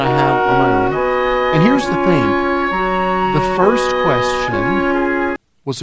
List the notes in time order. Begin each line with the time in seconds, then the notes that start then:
0.00 D#4 F#4 A#4 F#5
0.44 C#4
0.90 B3 D#5 G#5
1.78 C#4 F4 C#5
2.70 F#3 F#4 A#5
3.57 B3 D#5 G#5
4.47 C#4 F4 C#5
4.94 G#4